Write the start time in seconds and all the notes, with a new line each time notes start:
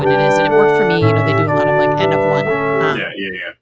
0.00 G3 D4 B4 G5
0.48 A3 A4 F#5
0.99 A2 C#4 E5
1.24 G4
1.46 D3 D4 F#4 D5
1.98 G3 B4 E5
2.44 A3 C#4 A4
2.71 G4